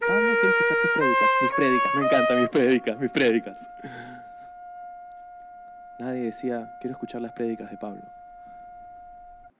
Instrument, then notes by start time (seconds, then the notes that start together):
trumpet
0.01 A#4
1.00 C5
1.50 C#5
2.00 D#5
2.50 F5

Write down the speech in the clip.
Pablo, quiero escuchar tus prédicas. Mis prédicas, me encantan mis prédicas, mis prédicas. Nadie decía, quiero escuchar las prédicas de Pablo.